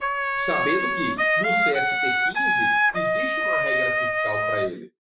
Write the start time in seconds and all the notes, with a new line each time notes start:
0.01 C#5
1.17 D#5
1.43 F5
1.74 F#5
2.34 G#5
2.94 D#5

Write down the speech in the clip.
Sabendo que no CST15 existe uma regra fiscal para ele.